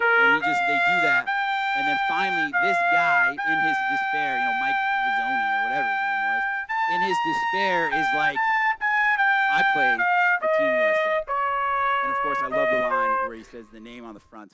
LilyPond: \new Staff \with { instrumentName = "trumpet" } { \time 4/4 \tempo 4 = 144 ais'4 f''2 g''4~ | g''2 f''2 | g''1~ | g''1 |
a''4 ais''2 g''4 | a''4 gis''4 g''2 | f''4 dis''2 cis''4~ | cis''2 dis''4 c''4 | }